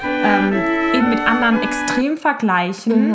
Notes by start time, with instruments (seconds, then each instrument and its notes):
0.00 tuba B3, viola D4, trumpet B4 G5
0.50 tuba C#4, viola E4, trumpet A4 E5
1.00 tuba D4, viola D4, trumpet F#5
1.51 tuba B3, trumpet B4 G#5